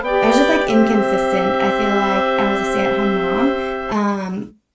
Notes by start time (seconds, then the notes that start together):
0.00 B3 D5 G5
0.06 G4
0.68 C4 C5 E5